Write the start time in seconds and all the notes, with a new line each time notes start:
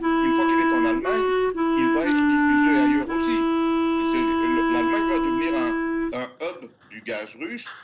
0.00 E4
1.01 F#4
1.53 E4
2.02 D4
3.06 E4